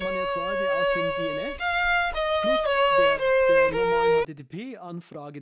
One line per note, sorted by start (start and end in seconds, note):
0.00 1.57 C#5
1.59 2.12 F5
2.14 2.65 D#5
2.65 3.18 C#5
3.18 3.71 C5
3.72 4.25 A#4